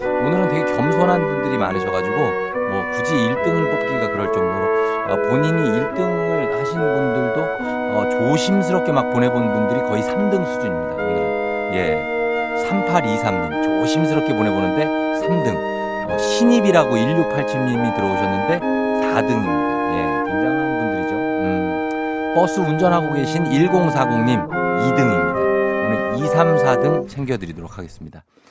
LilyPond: <<
  \new Staff \with { instrumentName = "trumpet" } { \time 4/4 \tempo 4 = 71 b'2 cis''4 d''4 | e''4 cis''4 b'4 e''4 | fis''1~ | fis''4 f''2. |
g''2 ais''4 gis''4~ | gis''4 g''4 gis''2 | g''1~ | g''4 f''4 dis''4 d''4 | }
  \new Staff \with { instrumentName = "horn" } { \time 4/4 fis'4 b'4 ais'4 b'4~ | b'4 a'4 b'8 a'8 gis'4 | cis''4 b'2.~ | b'2 ais'2~ |
ais'2. c''4~ | c''4 ais'4 gis'4 ais'4~ | ais'1~ | ais'4 gis'4 g'4. f'8 | }
  \new Staff \with { instrumentName = "trombone" } { \time 4/4 d'2 fis'2 | e'1~ | e'4 dis'2.~ | dis'2. d'4 |
dis'1~ | dis'4 d'4 dis'4 f'4 | dis'1 | d'4 c'2 b4 | }
  \new Staff \with { instrumentName = "tuba" } { \time 4/4 b4 g4 fis4 b4 | gis4 a4 gis4 cis'4 | a4 b2.~ | b4 gis4 ais2 |
dis'2 g4 gis4~ | gis4 ais4 c'4 d'4 | dis'2. dis4~ | dis4 f4 g2 | }
>>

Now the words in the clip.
오늘은 되게 겸손한 분들이 많으셔가지고, 뭐, 굳이 1등을 뽑기가 그럴 정도로, 어, 본인이 1등을 하신 분들도, 어, 조심스럽게 막 보내본 분들이 거의 3등 수준입니다. 오늘은. 예. 3823님, 조심스럽게 보내보는데 3등. 어, 신입이라고 1687님이 들어오셨는데 4등입니다. 예, 굉장한 분들이죠. 음, 버스 운전하고 계신 1040님 2등입니다. 오늘 2, 3, 4등 챙겨드리도록 하겠습니다.